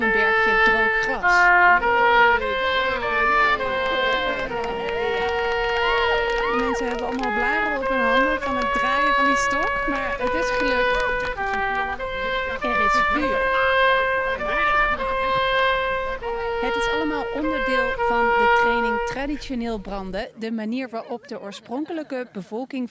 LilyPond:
\new Staff \with { instrumentName = "oboe" } { \time 4/4 \tempo 4 = 100 a'2 f'4 ais'4 | c''4 d''4 c''4. ais'8~ | ais'1 | gis'4 c''4 cis''2~ |
cis''4 b'2 g'4 | c''4 d''4 c''2 | d''4 c''2 ais'4~ | ais'4 c''4 ais'2 | }